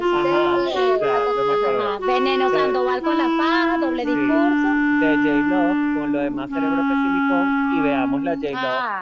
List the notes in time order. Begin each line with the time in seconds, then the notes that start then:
0.00 F4
0.72 F#4
0.99 G#4
1.98 F#4
3.00 E4
4.01 D4
6.47 C#4